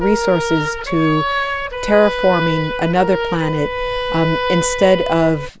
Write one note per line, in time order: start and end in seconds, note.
0.00 0.85 A#4
0.85 1.70 C#5
1.71 2.96 B4
2.96 3.38 A#4
3.38 5.49 B4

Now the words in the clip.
resources to terraforming another planet um, instead of